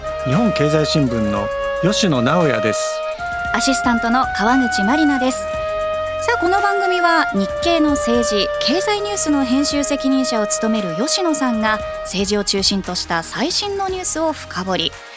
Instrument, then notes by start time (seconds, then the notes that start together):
clarinet
0.00 D#5
1.06 C#5
2.11 D#5
3.16 F5
4.21 F#5
5.26 D#5
6.30 F5
7.33 D5
8.96 D#5